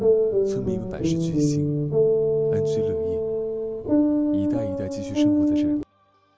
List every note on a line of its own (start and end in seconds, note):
0.00 0.32 A3
0.32 0.64 G3
0.65 0.97 F#3
1.00 1.31 E3
1.31 1.91 D3
1.91 3.84 A3
3.88 4.52 D4
4.52 5.14 C#4
5.14 5.79 D4